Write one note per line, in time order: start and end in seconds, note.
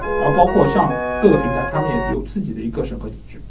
0.00 0.43 G#3
0.00 0.43 F4
0.00 0.46 B4
0.00 0.44 G#5
0.43 0.86 F#3
0.43 1.28 F#4
0.43 0.85 A#4
0.43 0.88 A#5
0.85 1.29 B3
0.85 1.28 D#5
0.85 1.73 G#5
1.28 1.72 C#4
1.28 1.71 F4
1.28 2.14 C#5
1.73 2.14 F#3
1.73 2.14 F#4
1.73 2.14 A#5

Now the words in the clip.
然后包括像各个平台，他们也有自己的一个审核机制。